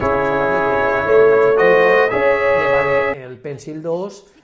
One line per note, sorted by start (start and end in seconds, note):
0.00 1.05 C#4
0.00 1.56 E4
0.00 1.05 G#4
0.00 1.57 C#5
1.05 2.11 A3
1.05 1.57 C#5
1.56 2.08 F#4
1.56 2.11 C5
1.56 2.09 D#5
2.09 3.14 C#4
2.09 3.14 G#4
2.09 3.14 C#5
2.09 3.14 E5